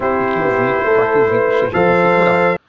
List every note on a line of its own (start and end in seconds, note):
0.00 0.41 C4
0.00 1.71 E4
0.00 0.85 G4
0.00 1.73 C5
0.41 0.83 B3
0.84 1.69 A3
0.84 1.27 A4
1.30 1.72 B4
1.72 2.57 F3
1.72 2.57 A4
1.72 2.57 C5
1.72 2.57 F5